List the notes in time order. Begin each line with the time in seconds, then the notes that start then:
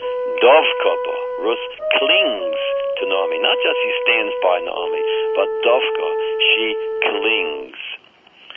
0.00 B4
1.78 D#5
2.38 C#5
2.97 B4
4.74 A4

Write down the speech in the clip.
Dovkapa, Rus clings to Naomi. Not just she stands by Naomi, but Dovka, she clings.